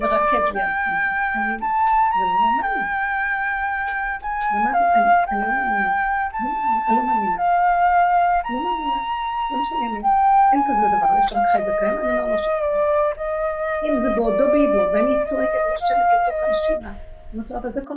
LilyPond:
\new Staff \with { instrumentName = "flute" } { \time 4/4 \tempo 4 = 114 d''4 g''2 a''4 | ais''4 g''2. | gis''4 f''4 g''2 | a''2 f''2 |
ais''2. g''4 | gis''4 g''8 f''8 dis''2 | d''4 dis''2 d''4~ | d''4 dis''4 f''4 dis''4 | }